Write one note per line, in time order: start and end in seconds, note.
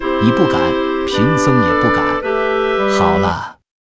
0.00 1.09 C4
0.00 1.11 E4
0.00 1.66 G4
0.00 1.10 C5
1.09 2.20 B3
1.09 2.22 D4
1.09 2.23 D5
1.66 2.21 A4
2.21 2.77 A3
2.21 3.32 G4
2.21 3.32 B4
2.21 3.32 E5
2.77 3.32 G3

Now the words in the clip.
：“你不敢，贫僧也不敢。”好了，